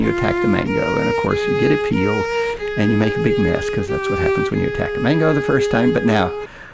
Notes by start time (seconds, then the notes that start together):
0.02 F4
0.65 A#4
1.28 G#4
1.92 A#4
2.58 G#4
3.87 G4
4.53 G#4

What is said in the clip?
you attack the mango. And of course, you get it peeled and you make a big mess because that's what happens when you attack a mango the first time. But now,